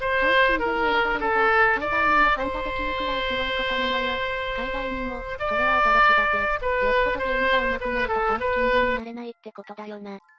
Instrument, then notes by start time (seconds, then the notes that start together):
oboe
0.00 C5
0.59 A#4
1.20 A4
1.81 D5
2.38 C5
5.39 D5
6.61 B4
7.18 C5
7.80 B4
8.08 A4
8.40 B4